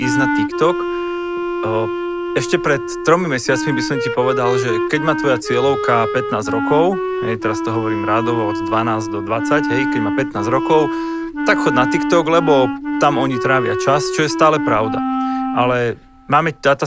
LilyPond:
\new Staff \with { instrumentName = "clarinet" } { \time 4/4 \tempo 4 = 122 d'4 f'2.~ | f'2. dis'4 | ais'8 gis'8 g'8 f'8 dis'4 gis'4~ | gis'4 cis'4 fis'4 e'4~ |
e'2. d'4~ | d'4 e'2 d'4~ | d'4 cis'4 d'8 e'8 fis'4~ | fis'4 e'8 d'8 c'2 | }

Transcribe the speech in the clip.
ísť na TikTok, ešte pred tromi mesiacmi by som ti povedal, že keď má tvoja cieľovka 15 rokov, hej, teraz to hovorím rádovo od 12 do 20, hej, keď má 15 rokov, tak chod na TikTok, lebo tam oni trávia čas, čo je stále pravda. Ale máme data